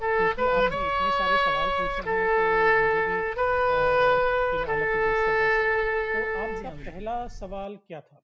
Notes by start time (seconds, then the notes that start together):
0.00 A4
0.37 B4
0.70 C#5
2.05 A4
3.36 B4
4.67 A4